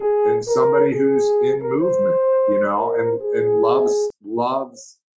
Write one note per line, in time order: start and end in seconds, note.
0.00 0.45 G#4
0.46 0.91 A#4
0.91 1.60 G#4
1.61 1.79 A#4
1.79 2.71 C5
2.77 3.20 A#4
3.20 4.10 G#4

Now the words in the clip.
and somebody who's in movement, you know, and, and loves, loves